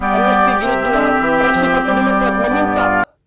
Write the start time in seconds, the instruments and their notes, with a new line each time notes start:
0.00 bassoon G3, clarinet B3, oboe G4, flute D5
0.59 bassoon C3, clarinet C4, flute E5
0.91 bassoon D3
1.20 bassoon E3
1.54 bassoon F3
1.84 bassoon G3, flute D5
2.46 bassoon G2, clarinet B3
2.77 oboe F4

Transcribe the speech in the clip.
amnesti jilid 2, fraksi Partai Demokrat meminta